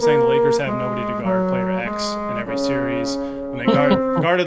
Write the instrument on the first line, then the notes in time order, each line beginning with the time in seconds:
bassoon
0.00 A#3
0.66 G#3
1.23 F#3
1.84 G#3
2.45 C#3
3.63 C4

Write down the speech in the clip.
saying the Lakers have nobody to guard player X in every series. When they guard, guarded